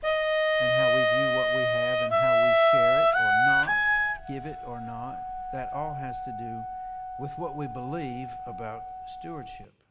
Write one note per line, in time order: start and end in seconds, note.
0.02 2.10 D#5
2.10 3.13 E5
3.13 3.65 F#5
3.66 4.17 G#5
4.17 9.65 F#5